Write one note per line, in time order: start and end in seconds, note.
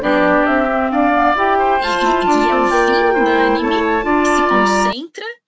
0.00 0.46 B3
0.00 0.67 D4
0.00 0.91 G4
0.00 0.46 D5
0.46 0.91 C4
0.46 0.90 E5
0.69 1.12 C4
0.90 1.35 D4
0.90 1.58 D5
0.90 1.35 F5
1.12 1.34 B3
1.35 1.80 E4
1.35 1.81 G4
1.35 1.82 G5
1.58 2.25 C5
1.81 2.03 F4
1.81 3.15 F4
1.81 2.70 A5
2.03 2.25 E4
2.26 2.48 D4
2.26 3.14 D5
2.50 2.70 C4
2.70 3.59 A#3
2.70 3.58 G5
3.14 4.01 E4
3.14 3.59 C5
3.58 4.03 A3
3.58 4.05 C#5
3.58 4.47 A5
4.01 4.48 D4
4.01 4.91 F4
4.01 4.93 D5
4.49 4.93 G3
4.49 4.93 A#5